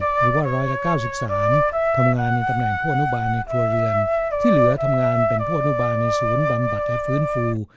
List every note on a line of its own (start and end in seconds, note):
0.00 0.43 D5
0.43 1.28 C#5
1.28 1.71 D5
1.72 2.15 E5
2.16 3.46 F#5
3.46 4.31 E5
4.31 4.74 D5
4.77 5.38 E5
5.38 7.54 D5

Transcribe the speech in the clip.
หรือว่าร้อยละ 93ทำงานในตำแหน่งผู้อนุบาลในครัวเรือน ที่เหลือทำงานเป็นผู้อนุบาลในศูนย์บำบัดและฟื้นฟู